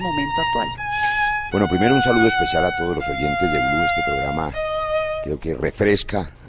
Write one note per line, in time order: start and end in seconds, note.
0.00 0.75 A#5
0.77 1.51 G#5
1.51 2.99 F#5
2.99 4.49 F5
4.53 5.28 D#5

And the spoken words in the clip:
momento actual? Bueno, primero un saludo especial a todos los oyentes de Blue. Este programa creo que refresca